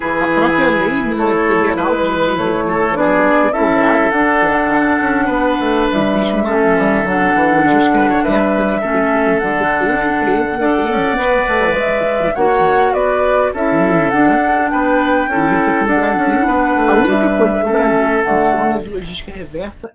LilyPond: <<
  \new Staff \with { instrumentName = "flute" } { \time 4/4 \tempo 4 = 102 b'2 cis''4 b'4 | cis''4 d''4 e''4 fis''4~ | fis''2 e''2 | fis''2 e''2 |
fis''1 | e''4 fis''4 d''4 e''4 | fis''4 g''2 fis''4~ | fis''4 e''2 fis''4 | }
  \new Staff \with { instrumentName = "oboe" } { \time 4/4 gis'2 a'4 b'4~ | b'8 a'8 gis'4 a'2~ | a'4 b'2 a'4~ | a'4. b'16 cis''16 b'4 a'4~ |
a'2 d''2~ | d''4 cis''4 b'4 a'4~ | a'4 b'4 a'2 | b'2 a'2 | }
  \new Staff \with { instrumentName = "clarinet" } { \time 4/4 e'1~ | e'4 d'4 e'4 d'4~ | d'2. cis'4 | d'2. cis'4 |
d'2 a'4 b'4~ | b'4 fis'2 e'4 | d'2 e'4 d'4~ | d'2 cis'4 a4 | }
  \new Staff \with { instrumentName = "bassoon" } { \time 4/4 e2 a4 gis4 | a4 b4 cis'4 d'4~ | d'8 cis'8 b8 a8 g4 a8 g8 | fis8 e8 d4 g4 a4 |
d2 d'8 cis'8 b8 a8 | gis4 ais4 b4 cis'4 | d'4 b4 cis'4 d'8 cis'8 | b8 a8 g4 a4 d4 | }
>>